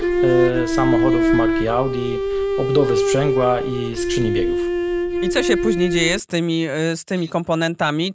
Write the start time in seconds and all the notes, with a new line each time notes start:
0.00 F4
0.52 E4
1.66 G4
3.94 F4